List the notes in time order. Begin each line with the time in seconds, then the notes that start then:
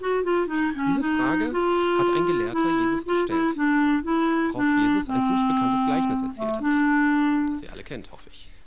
0.00 F#4
0.23 F4
0.46 D#4
0.74 C#4
0.99 D#4
1.50 F4
2.50 E4
3.05 F4
3.28 E4
3.55 D4
4.03 E4
4.54 D4
5.05 C4
6.36 A3
6.60 D4